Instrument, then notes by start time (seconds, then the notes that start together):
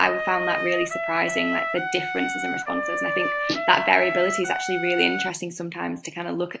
trumpet
0.00 D#5
0.89 E5
1.76 F#5
2.66 D5
3.54 E5
4.43 F#5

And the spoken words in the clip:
I found that really surprising, like the differences in responses. And I think that variability is actually really interesting sometimes to kind of look at